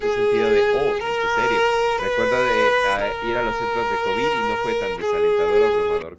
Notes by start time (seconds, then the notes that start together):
0.00 G#4
1.00 A#4
1.98 B4
2.99 A#4
5.00 G#4